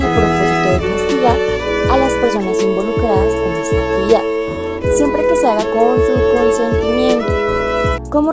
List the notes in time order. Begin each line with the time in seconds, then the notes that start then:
0.00 E3 B3 G#4 E5
0.79 F#3 F#4 A4 D5
1.59 G#3 E4 B4
2.39 A3 A4 C#5
4.80 G#3 B4
5.60 A3 A4 C#5
6.81 D5
7.19 G#3 B4 E5